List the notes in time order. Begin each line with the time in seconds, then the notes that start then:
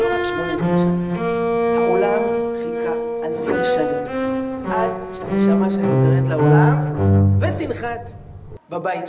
0.00 F4
0.60 F3
1.15 A#3
3.51 B3
4.07 C4
4.64 F#3
5.28 G3
5.84 C3
6.39 D3
6.95 G2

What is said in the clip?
לא רק 18 שנה. העולם חיכה אלפי שנים, עד שהנשמה שלו תרד לעולם ותנחת בבית